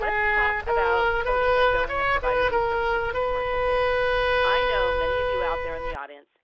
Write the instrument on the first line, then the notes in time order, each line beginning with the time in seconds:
oboe
0.00 G#4
0.66 A#4
1.24 B4
1.88 C#5
2.22 B4
2.51 A#4
3.13 B4